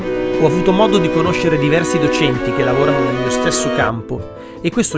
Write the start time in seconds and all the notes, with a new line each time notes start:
0.00 B2 F#3 D#4 B4
1.55 B3 D#4 F#4
2.36 A#3 C#4 C#5
3.11 B3 D#5
3.54 A#3